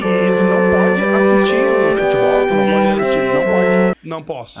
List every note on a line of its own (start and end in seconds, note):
0.00 0.99 F#3
0.00 0.99 A4
0.00 0.98 C5
0.00 1.97 D5
0.98 1.47 G3
0.98 3.45 G4
0.98 1.46 B4
1.46 1.97 A3
1.46 1.95 C5
1.97 2.48 B3
1.97 2.46 D5
1.97 2.95 G5
2.47 2.99 G3
2.47 2.96 B4
2.98 3.44 C4
2.98 3.93 C5
2.98 3.93 E5
3.44 3.93 F#3
3.44 3.93 A4